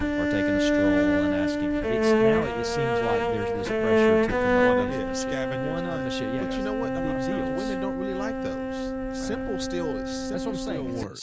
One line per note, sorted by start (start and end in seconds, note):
0.00 1.82 D4
1.82 2.43 A3
2.43 3.65 A#3
3.68 4.29 A3
4.31 4.88 B3
4.88 11.01 C4